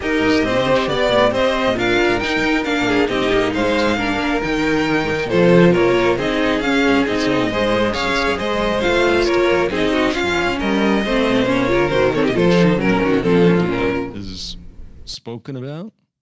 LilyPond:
<<
  \new Staff \with { instrumentName = "violin" } { \time 4/4 \tempo 4 = 136 dis''2 d''4 dis''4 | f''4 g''4 f''4 dis''4 | f''2 g''2 | c''4 cis''4 dis''4 f''4 |
dis''2 f''4 dis''4 | f''4 cis''4 dis''4 f''4 | dis''2 cis''4 c''8 cis''16 dis''16 | c''4 ais'4 a'4 ais'4 | }
  \new Staff \with { instrumentName = "violin" } { \time 4/4 ais'4 c''4 d''4 c''4 | ais'2~ ais'8 gis'8 g'4 | c''4 ais'2. | a'4 ais'4 gis'2~ |
gis'4 c''4 cis''4 c''4~ | c''4 ais'4 gis'8 fis'8 f'4 | ais'4 c''4. ais'4 a'16 g'16 | a'4 ais'8 fis'8 f'2 | }
  \new Staff \with { instrumentName = "viola" } { \time 4/4 g'1 | f'4 dis'4 d'4 dis'4~ | dis'4 d'4 dis'2 | f'2 dis'4 cis'4 |
dis'4 gis'2. | f'2 dis'4 cis'4~ | cis'4 c'4 cis'8 f'8 fis'8 c'8 | f'8 dis'8 cis'4 c'8 cis'16 dis'16 cis'4 | }
  \new Staff \with { instrumentName = "cello" } { \time 4/4 dis'4 c'4 b4 c'4 | d'4 dis'4 ais4 c'8 ais8 | gis4 ais4 dis2 | f4 ais4 c'4 cis'4 |
c'4 gis4 cis'4 gis4 | a4 ais4 c'4 cis'4 | g4 a4 ais4 dis4 | f4 fis8 dis8 f4 ais,4 | }
>>